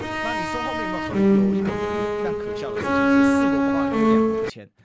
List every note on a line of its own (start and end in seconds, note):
0.00 1.11 D#4
1.11 1.67 G3
1.67 2.79 G#3
2.82 3.91 C#4
3.91 4.47 A3